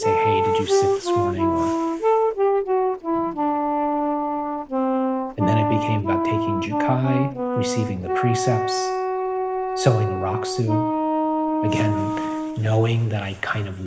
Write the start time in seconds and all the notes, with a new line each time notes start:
0.00 A4
0.65 G4
1.01 F4
1.34 E4
1.99 A4
2.34 G4
2.63 F#4
3.01 E4
3.33 D4
4.67 C4
5.35 D4
6.01 E4
6.67 D4
6.99 C#4
7.32 B3
8.02 F#4
10.63 D#4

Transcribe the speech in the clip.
say, Hey, did you sit this morning? Or and then it became about taking jukai, receiving the precepts, sewing a rakusu, again, knowing that I kind of